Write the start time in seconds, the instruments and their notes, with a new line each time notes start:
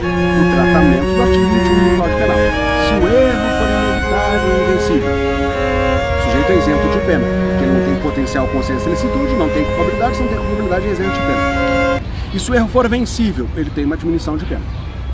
0.00 cello F3, viola F4, violin C#5 G#5
1.00 cello F#3, viola F#4, violin A#5
1.51 viola F4
2.01 cello G#3, viola D#4, violin C5 G#5
2.51 cello A#3, violin D5
2.99 cello C4, violin D#5 F#5
4.00 cello G#3, viola G#4, violin C5
5.00 cello C#4, violin C#5 F5
5.53 cello C4
6.00 cello A#3, viola A#4
6.50 cello G#3
7.00 cello F#3, violin D#5
8.00 cello G#3, viola G#4, violin C5
11.00 cello C#4, violin C#5 F5
11.54 violin C5